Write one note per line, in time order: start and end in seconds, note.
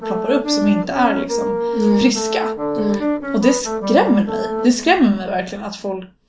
0.00 0.43 A3
0.43 0.85 D4
0.90 1.27 C#4
1.27 2.13 A#3
2.13 2.55 A3
2.55 2.98 D3
2.98 3.19 D4
3.21 3.40 C#4
3.40 3.61 B3
3.64 3.80 A3
3.80 4.23 G3
4.26 4.68 A3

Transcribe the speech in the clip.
ploppar upp som inte är liksom Mm. friska. Mm. Och det skrämmer mig. Det skrämmer mig verkligen att folk,